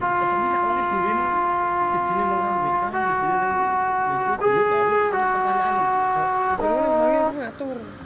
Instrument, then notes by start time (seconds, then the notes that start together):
trombone
0.00 F4
2.93 F#4
4.40 G#4
5.12 F#4
6.61 D#4